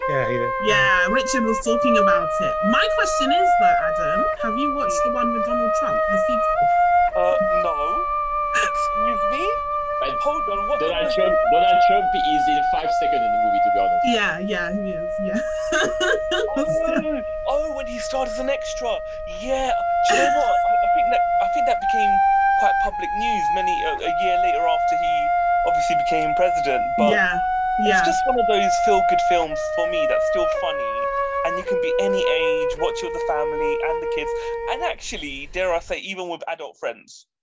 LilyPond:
\new Staff \with { instrumentName = "flute" } { \time 4/4 \tempo 4 = 55 c''4. d''8 dis''4 f''8 dis''8 | d''4 dis''4 f''8 dis''8 d''4~ | d''2 dis''8 f''8 fis''8. f''16~ | f''4 dis''2.~ |
dis''2 f''2 | g''4 gis''4 f''2~ | f''4 fis''4 f''4 dis''4 | cis''4 b'4 ais'2 | }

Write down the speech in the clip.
Yeah, he did. yeah, Richard was talking about it. My question is though, Adam, have you watched Mm. the one with Donald Trump, the sequel? Uh, no. Excuse me. But Hold on. What? Donald was- Trump, Donald Trump is in five seconds in the movie, to be honest. Yeah, yeah, he is. Yeah. Oh, oh, when he started as an extra. Yeah. Do you know what? I, I think that I think that became quite public news many a, a year later after he obviously became president. But yeah, yeah. It's just one of those feel good films for me that's still funny and you can be any age, watch it with the family and the kids. And actually, dare I say, even with adult friends,